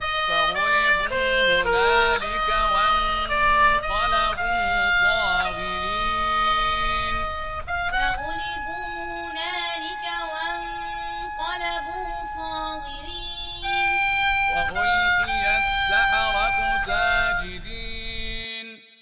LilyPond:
\new Staff \with { instrumentName = "oboe" } { \time 4/4 \tempo 4 = 110 dis''4 d''4 c''4 ais'4 | dis''2 d''4 dis''4 | f''2 dis''2~ | dis''2 f''8 fis''8 gis''4~ |
gis''1~ | gis''1~ | gis''4 g''2 f''4 | g''2. f''4 | }